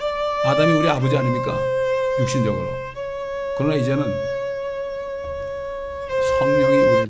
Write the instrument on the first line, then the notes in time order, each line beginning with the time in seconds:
violin
0.00 D5
1.01 C5
2.94 C#5
6.09 C5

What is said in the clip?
아담이 우리 아버지 아닙니까? 육신적으로. 그러나 이제는 성령이 우리를